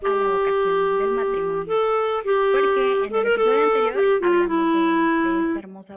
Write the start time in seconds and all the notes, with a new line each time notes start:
0.02 G4
1.67 A4
2.24 G4
3.10 A4
3.24 A#4
3.37 A4
3.93 G4
4.20 F4
4.47 E4